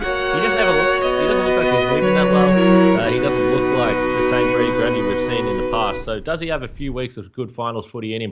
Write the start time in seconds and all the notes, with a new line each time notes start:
0.00 A#3 F#4 C#5 F#5
1.01 B3 D#5
1.49 B4
2.00 F#3 C#5
2.52 E4 A#4
2.98 B2 D#4 F#4
3.05 B4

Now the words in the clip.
he just never looks. He doesn't look like he's moving that well. Uh, he doesn't look like the same Brodie Grundy we've seen in the past. So does he have a few weeks of good finals footy in him?